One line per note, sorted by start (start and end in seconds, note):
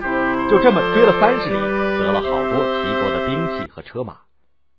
0.00 0.75 C3
0.00 0.75 E4
0.00 0.37 G4
0.00 0.73 C5
0.37 1.47 C5
0.73 1.48 F3
0.73 1.46 A4
0.73 2.19 D5
1.46 2.21 G3
1.46 3.65 G4
1.46 2.22 B4
2.22 3.66 C4
2.22 3.66 C5
2.22 3.66 E5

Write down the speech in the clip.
就这么追了三十里，得了好多齐国的兵器和车马。